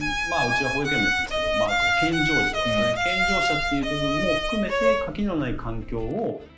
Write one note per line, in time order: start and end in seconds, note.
0.00 0.84 G#5
0.84 1.26 F#5
1.30 1.68 D#5
1.68 2.10 F5
2.12 2.53 F#5
2.53 2.96 D#5
2.96 3.81 F5
3.82 4.68 D#5
4.69 5.11 C#5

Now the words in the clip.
まあうちは保育園もやってるんですけど、まあ、健常児とかですね、うん、健常者っていう部分も含めて垣のない環境を